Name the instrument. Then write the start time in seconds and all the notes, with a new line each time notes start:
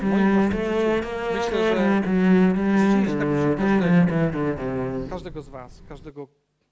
cello
0.00 G3
0.52 A3
1.03 A#3
1.51 A3
1.76 G3
2.05 F#3
2.54 G3
3.06 D3
3.57 G3
3.82 F3
4.10 E3
4.33 D3
4.56 C3